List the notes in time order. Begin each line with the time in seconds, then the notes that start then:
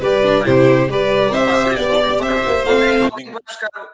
0.00 G3 G4 B4 D5
0.22 D4
0.44 C3 E4 G4 C5
0.88 G3 G4 B4 D5
1.30 C4 C5 E5
1.75 B3 D5
2.19 C4 C5 E5
2.46 A#3
2.64 A3 C4 F5